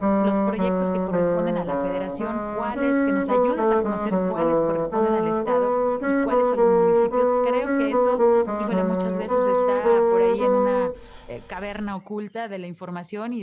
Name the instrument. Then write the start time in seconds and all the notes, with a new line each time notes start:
bassoon
0.00 G3
0.57 F#3
1.10 F3
1.65 C#3
2.18 G#3
2.74 C#4
3.27 B3
3.56 A3
3.83 G#3
4.09 F#3
4.34 E3
4.91 A3
5.44 B3
6.00 C#4
6.28 B3
6.55 A#3
7.09 B3
7.62 C#4
7.90 B3
8.17 A#3
8.46 G#3
8.70 F#3
9.27 B3
9.83 A#3
10.37 B3